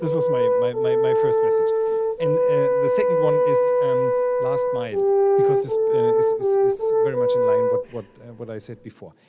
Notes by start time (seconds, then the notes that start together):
0.00 B4
0.73 A4
2.18 B4
4.91 G4
5.67 A4
6.39 G4
6.79 A4
7.13 B4